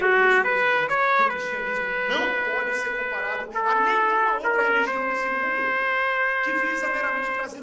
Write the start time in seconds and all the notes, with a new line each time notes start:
0.00 F#4
0.44 B4
0.88 C#5
1.29 B4
3.54 A4
4.44 A#4
4.86 C5